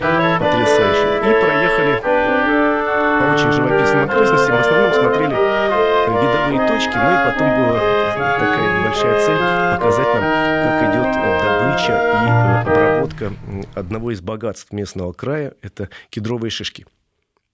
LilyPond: <<
  \new Staff \with { instrumentName = "clarinet" } { \time 4/4 \tempo 4 = 147 b'8 cis''8 d''2 cis''4~ | cis''4 b'4 a'2~ | a'4 ais'4 c''4 d''4~ | d''8 dis''16 f''16 dis''2 d''4 |
dis''4 f''4 dis''2 | f''8 fis''8 gis''4 dis''4 f''4 | d''4 g''2. | f''2. dis''4 | }
  \new Staff \with { instrumentName = "oboe" } { \time 4/4 g'8 a'8 b'2 a'4~ | a'4 g'2 fis'4~ | fis'4 g'4 f'2~ | f'4 ais'4 c''4 ais'4 |
gis'2. c''4 | cis''2 c''2 | ais'2. c''4~ | c''4 ais'4. gis'8 g'4 | }
  \new Staff \with { instrumentName = "trombone" } { \time 4/4 e'4 d'4 e'2~ | e'4 d'2.~ | d'2 c'4 ais4 | c'4 g'4 f'2 |
dis'4 cis'4 dis'4 gis'4~ | gis'1 | f'4 dis'2.~ | dis'2 d'4 ais4 | }
  \new Staff \with { instrumentName = "tuba" } { \time 4/4 e4 b8 a8 gis4 a4~ | a4 b8 c'8 d'2 | d4 g4 a4 ais4 | a4 g4 a4 ais4 |
c'4 cis'4 c'4 gis4 | cis8 dis8 f8 fis8 gis4 f4 | ais4 dis4 dis'8 d'8 c'8 ais8 | gis8 f8 ais4 ais,4 dis4 | }
>>